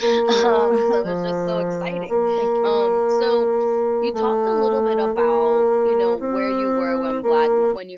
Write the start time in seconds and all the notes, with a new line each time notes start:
0.00 A#3
1.03 F3
2.08 A#3
4.13 A3
5.14 A#3
6.19 C4
7.22 A#3